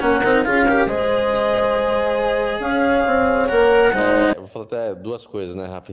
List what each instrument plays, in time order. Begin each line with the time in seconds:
0.00 bassoon A#3, cello C#4, horn A#4, clarinet F#5
0.23 bassoon C4, cello D#4
0.43 bassoon C#4, cello F4, horn G#4, clarinet F5
0.67 cello G4, horn A#4
0.86 bassoon G#3, cello G#4, horn C5, clarinet D#5
2.59 bassoon C#4, horn C#5, clarinet F5
3.06 bassoon C4
3.47 bassoon A#3, cello A#4, clarinet F#5
3.91 bassoon G#3, cello D#4, horn C5